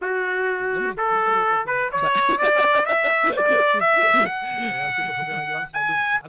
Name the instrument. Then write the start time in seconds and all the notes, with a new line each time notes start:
trumpet
0.01 F#4
0.97 A4
1.66 B4
1.92 C#5
2.37 D5
2.85 E5
3.36 D5
3.80 E5
4.25 F#5
5.73 G#5